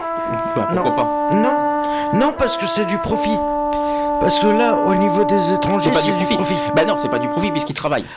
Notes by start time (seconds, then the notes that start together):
0.00 E4
0.78 D4
2.33 E4
3.08 D4